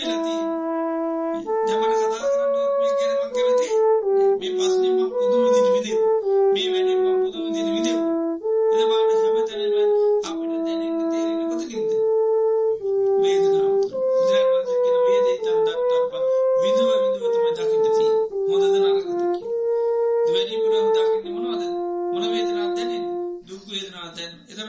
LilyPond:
\new Staff \with { instrumentName = "horn" } { \time 4/4 \tempo 4 = 82 e'2 a'4 cis''4~ | cis''8 b'8 a'8 g'8 fis'4 b'4 | a'8 g'8 fis'4 e'4. a'8~ | a'4 gis'4 e'2 |
a'4. g'4. c''4 | b'4 a'8 b'8 c''4. ais'8 | a'4 g'4 f'8 ais'4. | a'4 f'2. | }